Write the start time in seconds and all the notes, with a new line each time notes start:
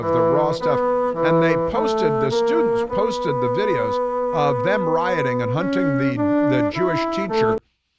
0.00 E3
0.60 B3
1.13 E3
1.73 A3
2.30 A#3
2.88 B3
5.57 C#4
6.16 D4
6.73 E4
7.28 A3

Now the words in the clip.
of the raw stuff, and they posted. The students posted the videos of them rioting and hunting the the Jewish teacher,